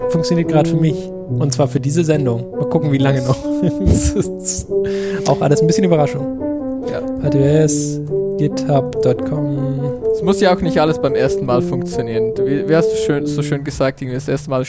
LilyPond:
\new Staff \with { instrumentName = "tuba" } { \time 4/4 \tempo 4 = 141 b4 e4 fis4 b,4~ | b,4 fis4 b4 cis'4 | d'2 fis4 g4~ | g4 a4 b8 c'8 d'8 c'8 |
b8 c'8 d'4 d4 g4 | c'8 b8 a8 c'8 d'8 c'8 b8 a8 | g4 c'8 b8 a8 g8 f4 | ais8 a8 g4 a4 d4 | }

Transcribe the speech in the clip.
funktioniert gerade für mich. Und zwar für diese Sendung. Mal gucken, wie lange noch. Das ist auch alles ein bisschen Überraschung. Ja. AWS, github.com. Es muss ja auch nicht alles beim ersten Mal funktionieren. Wie, wie hast du schön, so schön gesagt, irgendwie das erste Mal ist